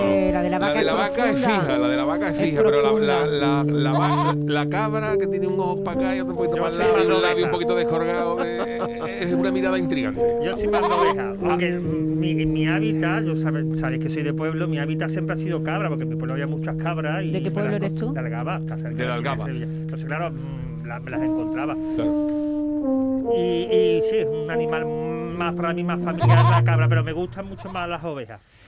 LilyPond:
\new Staff \with { instrumentName = "tuba" } { \time 4/4 \tempo 4 = 71 d'4 cis'4 d'4 a4 | d2 g4 c'8 ais8 | a4 ais2 c'4 | ais8 gis8 g8 f8 dis2~ |
dis1~ | dis1~ | dis4 dis'4 d'4 c'8 ais8 | a4 ais4 f4 ais,4 | }